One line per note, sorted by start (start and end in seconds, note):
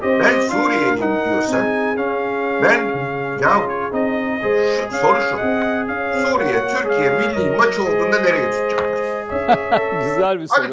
0.00 0.50 C4
0.00 0.48 G4
0.00 0.50 C5
0.00 0.50 D#5
0.48 0.99 D4
0.48 0.96 F4
0.48 0.98 F5
0.54 1.49 A#4
1.00 1.47 D#4
1.00 1.96 D#4
1.00 1.49 F#5
1.47 1.96 C4
1.47 4.41 G#4
1.47 1.96 G#5
1.96 3.42 C#4
1.96 2.93 C#4
1.96 3.43 F5
2.93 3.42 C#3
3.42 3.91 C#4
3.42 3.91 F4
3.42 3.67 D#5
3.68 3.93 C#5
3.91 4.41 C4
3.91 4.39 D#4
3.91 4.90 D#5
4.41 4.90 G#3
4.41 6.35 G#4
4.41 4.90 C5
4.90 5.39 C#4
4.90 5.36 C#5
4.90 5.36 F5
5.36 5.85 D#5
5.36 5.85 F#5
5.42 5.88 C4
5.87 6.12 C#4
5.87 7.82 C#5
5.87 6.36 F5
6.12 6.36 C4
6.35 6.83 A#3
6.35 6.83 F#4
6.35 6.86 F#5
6.83 7.32 G#3
6.83 7.32 G#4
6.83 7.33 F5
7.33 7.84 F#3
7.33 7.83 A#4
7.33 9.28 D#5
7.83 9.30 G#3
7.83 9.75 G#4
7.83 9.27 C5
9.27 10.26 C#4
9.27 10.25 C#5
9.27 10.26 E5
9.75 10.24 A4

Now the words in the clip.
ben Suriyeliyim diyorsa ben ya şu soru şu. Suriye Türkiye milli maç olduğunda nereye tutacaklar? Güzel bir soru Hadi.